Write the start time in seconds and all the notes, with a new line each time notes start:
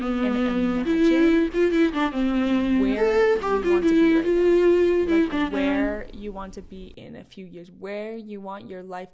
0.00 B3
0.85 E4
1.53 F4
1.71 E4
1.93 D4
2.11 C4
2.97 A4
3.41 G4
3.63 F4
3.82 E4
4.23 F4
5.07 E4
5.31 D4
5.51 C#4